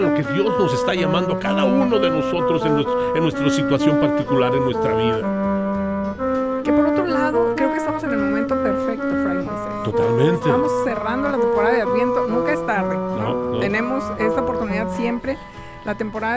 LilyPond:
\new Staff \with { instrumentName = "bassoon" } { \time 4/4 \tempo 4 = 127 d'8 cis'8 b4 fis4 g4 | c'4 b8 a8 b4 cis'4 | d'4 b4 a4 g4~ | g4 c'4 d'4 c'8 ais8 |
dis'4 cis'4 c'4 cis'4 | gis4 ais4 b4 gis4 | ais4 b4 e4 fis4 | b,4 gis4 e4 fis4 | }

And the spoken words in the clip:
lo que Dios nos está llamando a cada uno de nosotros en, en nuestra situación particular en nuestra vida. Que por otro lado, creo que estamos en el momento perfecto, Fray Moisés. Totalmente. Estamos cerrando la temporada de Adviento. Nunca es tarde, ¿no? Tenemos esta oportunidad siempre. La temporada